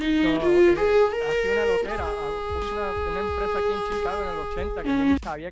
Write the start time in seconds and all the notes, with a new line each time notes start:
0.00 D#4
0.42 F4
0.76 G#4
1.12 A#4
1.88 G#4
4.85 C#4